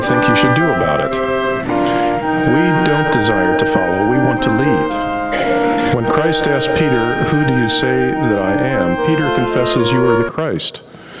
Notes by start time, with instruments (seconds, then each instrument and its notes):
0.00 bassoon B3, clarinet D4, oboe G4, flute D5
0.57 clarinet C4, bassoon C4, flute E5
1.08 clarinet G4, oboe C5
1.65 bassoon D4, clarinet F4, oboe A#4, flute F5
2.19 clarinet D#4, bassoon D#4, flute G5
3.28 bassoon D#3
3.81 bassoon D#4
4.10 bassoon D4
4.36 bassoon C4, oboe C5
4.63 bassoon A#3
4.88 bassoon G#3, flute F5
5.42 bassoon A#3, clarinet D4, oboe A#4
5.97 bassoon D#3, clarinet D#4, flute G5
8.12 bassoon D#4
8.43 bassoon D4
8.68 bassoon C4, oboe C5
8.96 bassoon A#3
9.20 bassoon A3, clarinet F4, flute F5
9.49 flute D#5
9.76 bassoon A#3, oboe A#4, flute C#5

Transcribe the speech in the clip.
think He should do about it. We don't desire to follow, we want to lead. When Christ asked Peter, Who do you say that I am? Peter confesses, You are the Christ.